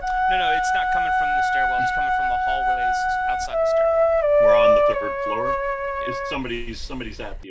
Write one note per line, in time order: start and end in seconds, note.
0.00 3.48 F#5
3.50 4.22 E5
4.22 4.93 D5
4.93 6.40 C#5